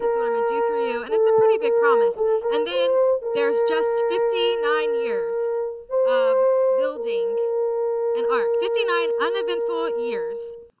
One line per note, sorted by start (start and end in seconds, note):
0.00 1.06 A#4
1.08 1.59 A4
1.59 2.13 A#4
2.16 2.42 A4
2.42 2.68 A#4
2.71 3.22 C5
3.22 5.89 A#4
5.89 6.95 C5
6.95 10.70 A#4